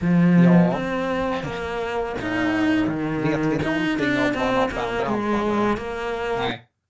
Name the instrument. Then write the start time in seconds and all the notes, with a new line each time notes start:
cello
0.01 F3
0.71 C4
1.43 A#3
2.20 D#4
2.87 D#3
3.62 D#4
3.99 D4
4.33 C4
4.71 A#3
5.06 G#3
5.77 A#3